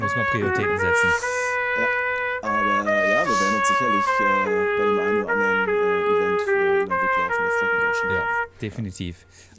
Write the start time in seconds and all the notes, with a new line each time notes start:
0.00 C#5
0.41 F#4
0.61 G#4
0.78 A#4
1.21 B4
2.44 C#5
2.85 D#5
3.25 C#5
4.06 C5
4.46 G#4
5.27 A#4
5.67 G#4
6.46 G4
6.90 C5
7.29 A#4